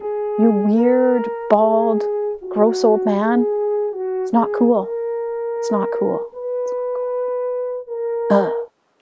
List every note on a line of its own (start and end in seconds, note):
0.00 0.76 G#4
0.76 1.55 A#4
1.59 2.38 G#4
2.41 3.20 F#4
3.20 3.92 G#4
3.92 4.32 F#4
4.32 4.72 G#4
4.74 6.32 A#4
6.32 7.87 B4
7.87 8.66 A#4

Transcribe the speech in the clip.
you weird, bald, gross old man. It's not cool. It's not cool. It's not cool. Ugh.